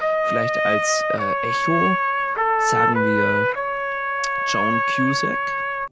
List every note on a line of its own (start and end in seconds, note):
0.00 1.18 D#5
1.18 2.35 C#5
2.36 2.94 A4
2.94 3.53 B4
3.55 5.88 C#5